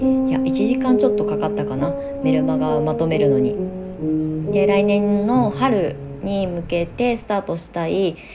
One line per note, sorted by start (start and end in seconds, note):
0.00 0.86 C4
0.86 1.75 G#3
1.77 2.22 C#4
2.23 2.66 C4
2.66 3.11 A#3
3.13 3.56 G#3
3.56 3.98 F#3
3.98 4.43 D#3
4.46 5.34 G#3
5.34 6.24 C#3